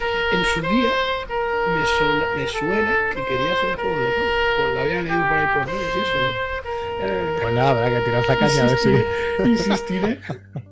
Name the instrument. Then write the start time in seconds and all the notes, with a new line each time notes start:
oboe
0.00 A#4
0.62 C5
1.29 A#4
2.53 A4
3.15 C5
3.77 A#4
5.08 G4
5.66 C5
6.64 A#4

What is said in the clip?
En su día me, sona- me suena que quería hacer un juego de rol. Pues lo había leído por ahí por redes y eso. Eh, Pues nada, habrá que tirar la caña a ver si. insistiré, insistiré.